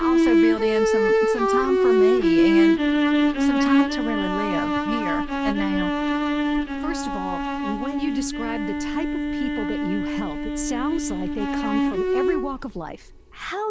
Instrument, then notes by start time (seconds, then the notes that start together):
viola
0.00 E4
0.58 A4
1.38 G4
1.64 F#4
2.22 E4
2.77 D4
3.34 C#4
3.88 D4
5.28 C#4
5.54 D4
6.67 C#4
8.31 D4
11.37 C#4
11.93 F#4